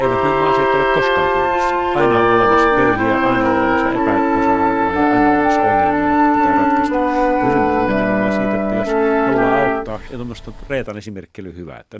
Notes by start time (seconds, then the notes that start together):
0.00 E4 G4 C5 A#5
1.00 F4 A5
1.49 F4
1.96 A#3 D5 G5
2.45 E4
2.70 D4
2.95 C4 E4 C5
3.43 A#4
3.93 C#4 A4 A5
4.92 D4 F#5
5.43 G5
5.91 A5
6.37 C#4
6.88 B3 B4 F#5
7.40 A3
7.86 G3 E5
8.84 A3 C#4 A4
9.36 G4